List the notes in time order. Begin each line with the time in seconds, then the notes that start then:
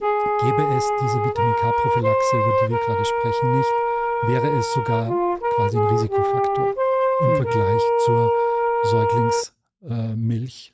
0.01 G#4
1.34 A#4
2.01 C5
2.69 A#4
5.04 F4
5.40 A#4
5.71 G#4
6.07 G4
6.75 C5
7.42 A#4